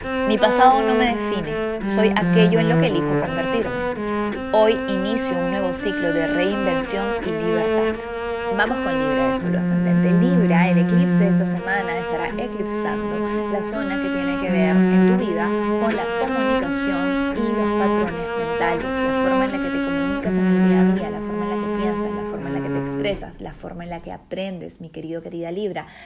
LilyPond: \new Staff \with { instrumentName = "cello" } { \time 4/4 \tempo 4 = 83 c'8 b8 a8 gis8 a8 g8 f8 e8 | d8 c'8 b8 gis8 c'2 | d'4 c'8 ais8 a4 ais4 | c'4 f2. |
ais4 gis2 cis'4 | fis4 gis4 ais8 c'8 cis'4 | gis4 ais4 c'4 cis'4 | fis4 gis2 cis4 | }